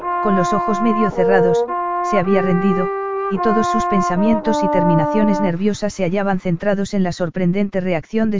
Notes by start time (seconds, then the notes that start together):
0.00 F4
1.14 A#3
1.67 F4
2.23 G4
3.36 F4
4.15 D#4
4.42 D4